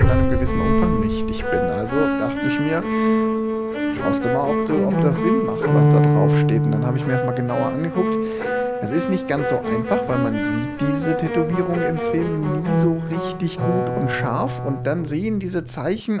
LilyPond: \new Staff \with { instrumentName = "double bass" } { \time 4/4 \tempo 4 = 128 c'4 a2 b4 | cis'4 d'4 a2 | d'8 cis'8 b8 a8 g8 e8 a4 | d2. b4 |
c'4 a4 b4 c'4 | b8 a8 b8 cis'8 d'4 cis'8 b8 | ais8 fis8 b8 ais8 gis8 fis8 e4 | fis4 b,2. | }